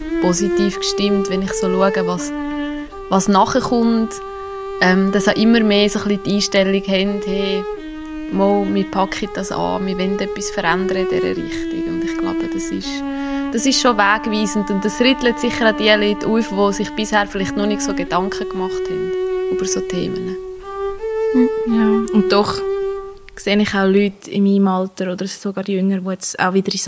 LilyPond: \new Staff \with { instrumentName = "viola" } { \time 4/4 \tempo 4 = 83 e'8 f'8 g'4 a'4 d'4 | g'1~ | g'4.~ g'16 gis'4 dis'4~ dis'16~ | dis'8. gis'2 fis'4 e'16~ |
e'4.~ e'16 cis'4 d'4~ d'16~ | d'1 | cis'4 fis'2.~ | fis'8 g'8 a'4 g'8 fis'8 g'4 | }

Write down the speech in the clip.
positiv gestimmt, wenn ich so schaue, was, was nachher kommt. Ähm, dass auch immer mehr so ein bisschen die Einstellung haben, hey, mal, wir packen das an, wir wollen etwas verändern in dieser Richtung. Und ich glaube, das ist, das ist schon wegweisend und das rüttelt sicher auch die Leute auf, die sich bisher vielleicht noch nicht so Gedanken gemacht haben über so Themen. Hm, ja, und doch sehe ich auch Leute in meinem Alter oder sogar jünger, die jetzt auch wieder ins